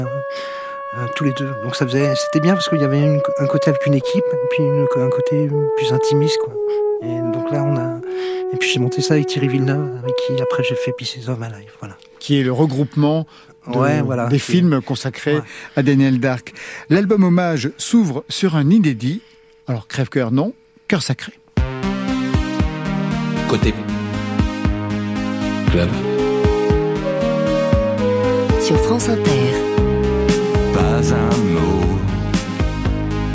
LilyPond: \new Staff \with { instrumentName = "horn" } { \time 4/4 \tempo 4 = 60 cis''2 d''4 cis''4 | b'4. a'4 gis'8 e'4 | fis'2 b'4 a'4~ | a'1~ |
a'1~ | a'1~ | a'2 gis'4 cis''4 | b'8 a'8 gis'2. | }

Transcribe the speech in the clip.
euh, euh, tous les deux. Donc ça faisait, c'était bien parce qu'il y avait une- un côté avec une équipe et puis une- un côté plus intimiste, quoi. Et donc là, on a, et puis j'ai monté ça avec Thierry Villeneuve, avec qui après j'ai fait Pieces of My Life, voilà. qui est le regroupement de- Ouais, voilà. des films consacrés à Daniel Dark. L'album hommage s'ouvre sur un inédit. Alors, Crève-Cœur, non. Cœur sacré. Côté club. Sur France Inter. Pas un mot,